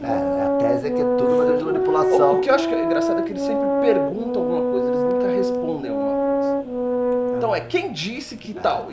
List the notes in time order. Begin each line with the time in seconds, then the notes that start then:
0.00 C#4
0.83 B3
1.63 F#4
2.49 E4
3.29 C#4
4.15 B3
5.81 C#4
6.64 B3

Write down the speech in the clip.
É, a tese é que é tudo uma grande O, manipulação. o que eu acho que é engraçado é que eles sempre perguntam alguma coisa, eles nunca respondem alguma coisa. Então é quem disse que tal?